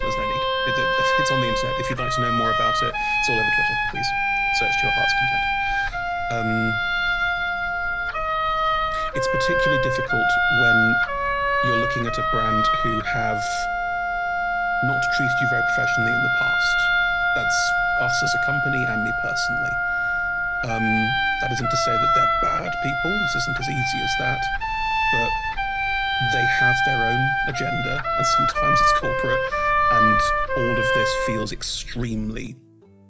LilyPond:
\new Staff \with { instrumentName = "oboe" } { \time 4/4 \tempo 4 = 61 c''2 dis''4 gis''4 | g''2 f''2~ | f''16 dis''4 c''4 f''4 cis''8.~ | cis''16 dis''4 f''2~ f''8.~ |
f''1~ | f''4 g''4 e''4 f''4 | g''4 a''4 g''2 | f''8 e''8 d''8 c''8 d''4 c''4 | }